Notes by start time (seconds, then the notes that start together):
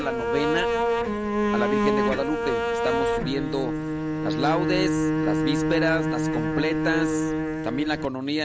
0.00 A#3
1.05 G#3
2.14 A#3
3.22 D#3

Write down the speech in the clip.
la novena a la Virgen de Guadalupe. Estamos subiendo las laudes, las vísperas, las completas, también la cononía